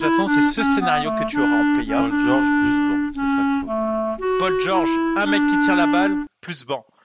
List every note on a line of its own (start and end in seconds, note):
0.00 0.25 E4
0.25 0.51 D4
0.56 0.80 C#4
0.80 1.03 B3
1.03 1.29 A3
1.32 1.84 D4
1.85 2.08 C#4
2.08 3.13 D4
3.13 3.65 C#4
3.65 4.17 A3
4.18 4.69 F#4
4.69 5.21 E4
5.21 6.26 D4